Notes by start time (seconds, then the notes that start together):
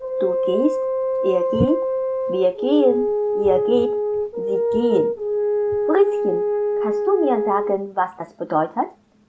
0.00 C5
2.55 G#4
4.32 A#4
5.17 G#4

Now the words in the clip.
du gehst, er geht, wir gehen, ihr geht, sie gehen. Fritzchen, kannst du mir sagen, was das bedeutet?